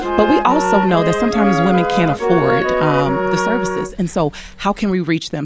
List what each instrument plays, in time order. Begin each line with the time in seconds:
0.00 bassoon G#3, clarinet F4, oboe C5, flute G#5
0.45 bassoon F#3, clarinet F#4, oboe A#4, flute A5
0.87 bassoon G#3, clarinet G#4, oboe C5, flute D#5
1.29 bassoon C#4, oboe C#5, flute F5
1.72 bassoon G#3, oboe B4
2.18 bassoon A#3, clarinet F#4, oboe C#5, flute F#5
2.43 flute F5
2.62 bassoon B3, flute D#5
2.83 oboe B4
3.03 bassoon F#3, oboe A#4, flute C#5